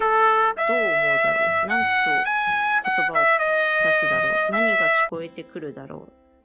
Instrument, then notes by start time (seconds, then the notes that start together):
trumpet
0.00 A4
0.57 E5
1.69 F#5
2.25 G#5
2.84 F#5
3.14 E5
3.38 D#5
4.51 E5